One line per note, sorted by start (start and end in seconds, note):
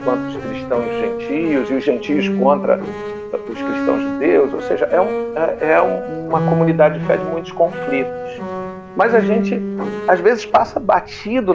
0.00 0.35 C#4
0.38 0.73 C4
0.74 1.43 A#3
1.43 2.10 G#3
2.10 2.80 G3
2.84 3.53 G#3
3.53 4.57 C#4
4.57 4.89 B3
4.89 5.58 A#3
5.58 6.28 B3
6.33 7.03 E3
7.03 7.70 F#3
7.70 8.38 B3
8.38 9.08 F#3
9.09 9.79 G3
9.82 10.52 G#3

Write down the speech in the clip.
contra os cristãos gentios e os gentios contra os cristãos judeus, ou seja, é, um, é, é uma comunidade de fé de muitos conflitos. Mas a gente, às vezes, passa batido